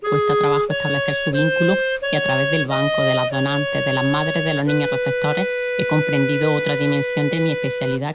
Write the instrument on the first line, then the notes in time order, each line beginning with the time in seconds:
clarinet
0.02 G#4
0.68 C#5
1.33 C5
2.01 C#5
2.68 D#5
3.31 C#5
4.66 B4